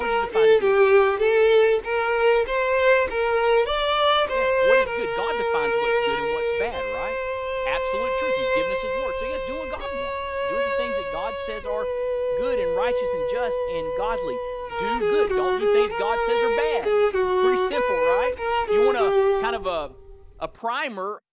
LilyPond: \new Staff \with { instrumentName = "violin" } { \time 4/4 \tempo 4 = 98 ais'8 a'8 g'4 a'4 ais'4 | c''4 ais'4 d''4 c''4 | ais'2. c''4~ | c''1 |
cis''2. b'4~ | b'1 | ais'8 gis'8 fis'8 gis'8 ais'4. gis'8 | fis'4 b'4 ais'8 gis'8 g'4 | }